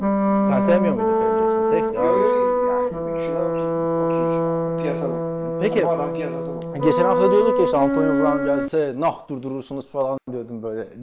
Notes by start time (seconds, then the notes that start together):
0.00 G3
0.95 A3
1.94 B3
2.90 E3
6.78 B3
7.74 C#4